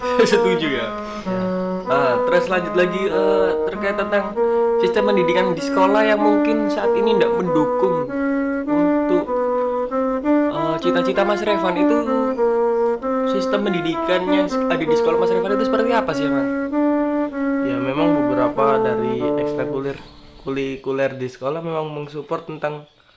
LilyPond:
\new Staff \with { instrumentName = "bassoon" } { \time 4/4 \tempo 4 = 97 b8 ais8 gis4 fis4 b4 | gis4 dis4 gis4 ais4 | b4 cis'4 d'4 ais4 | b4 cis'4 d'4 b4 |
c'8 d'8 e'8 c'8 f'8 e'8 d'8 c'8 | ais4 c'4 f'8 e'8 d'8 c'8 | ais4 c'4 cis'4 d'4 | cis'4 d'4 a4 d4 | }